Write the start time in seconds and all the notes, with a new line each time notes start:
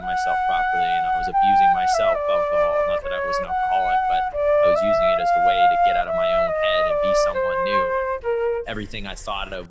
0.00 F#5
1.32 G5
1.74 F#5
1.93 E5
2.14 D5
3.02 C#5
3.46 F#5
4.32 D5
4.75 E5
5.18 F5
6.05 E5
6.48 D#5
6.89 D5
7.33 C5
8.22 A#4